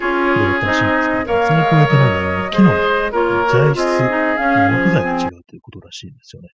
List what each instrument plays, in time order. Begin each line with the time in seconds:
0.00 bassoon C#4, clarinet F4, oboe G#4, flute C#5
0.63 bassoon C4, clarinet D#4, flute D#5
1.24 bassoon A#3, clarinet A#4, oboe C#5, flute F5
1.55 bassoon G#3
1.87 bassoon F#3, flute D#5
2.51 bassoon G#3, clarinet G#4, oboe C5
3.11 bassoon A#3, clarinet F4, oboe A#4, flute C#5
3.48 clarinet F#4
3.72 bassoon C4, clarinet F4, oboe G#4, flute D#5
4.08 clarinet D#4
4.36 clarinet C#4, bassoon C#4, flute F5
4.68 bassoon F3, flute G#5
5.02 clarinet C4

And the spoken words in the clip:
ことだったらしいんですけども、それに加えてなんかあの、木のね、材質、木材が違うということらしいんですよね。